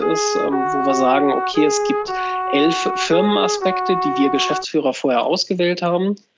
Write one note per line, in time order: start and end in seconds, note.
0.00 0.51 G#4
0.51 1.54 F#4
1.54 2.06 G#4
2.07 3.10 F#4
3.10 3.61 G#4
3.61 4.64 F#4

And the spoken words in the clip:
ist, ähm, wo wir sagen, okay, es gibt elf Firmenaspekte, die wir Geschäftsführer vorher ausgewählt haben.